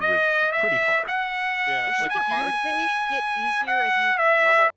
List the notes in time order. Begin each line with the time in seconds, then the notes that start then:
0.00 D#5
0.51 E5
1.07 F#5
2.09 G#5
3.66 F#5
4.18 E5